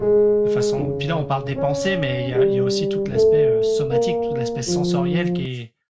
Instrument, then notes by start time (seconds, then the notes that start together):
tuba
0.00 G#3
0.78 C#3
1.55 C#4
2.33 G3
3.14 A3
3.90 A#3
4.66 F3